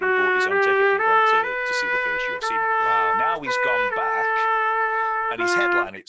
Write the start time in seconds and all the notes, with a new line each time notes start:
0.01 F#4
0.49 G4
0.98 A4
1.43 B4
2.41 A4
3.46 B4
3.90 A4
5.38 F4